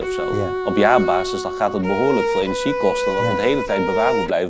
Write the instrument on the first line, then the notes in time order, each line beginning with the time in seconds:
violin
0.02 F#4
1.83 A#4
2.45 B4
3.67 A#4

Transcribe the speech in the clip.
of zo. Op jaarbasis, dan gaat het behoorlijk veel energie kosten. Omdat Ja. het de hele tijd bewaard moet blijven.